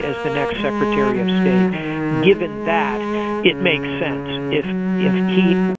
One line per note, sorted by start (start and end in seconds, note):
0.00 0.55 A#3
0.57 1.15 G#3
1.15 1.72 F#3
1.72 2.30 D#3
2.33 3.46 G#3
3.46 4.61 C#3
4.63 5.75 F#3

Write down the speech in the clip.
as the next Secretary of State. Given that, it makes sense. If if he